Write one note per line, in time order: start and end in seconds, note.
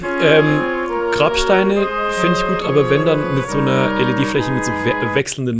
0.01 0.45 C#4
0.01 1.31 F4
0.01 0.89 G#4
0.01 1.74 C#5
0.45 0.87 C4
0.87 1.74 A#3
0.87 1.75 A#4
1.31 1.74 F#4
1.74 2.16 G#3
1.74 3.48 G#4
1.74 2.62 C5
1.74 2.60 D#5
2.16 2.59 F#3
2.60 3.48 F3
2.60 4.33 C#5
2.60 3.06 C#5
3.06 3.47 B4
3.47 4.35 G3
3.47 5.19 D#4
3.47 4.34 A#4
4.33 5.19 G#3
4.33 5.19 G#4
4.33 5.19 B4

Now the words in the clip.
ähm, Grabsteine fände ich gut, aber wenn dann mit so einer LED-Fläche mit so we wechselnden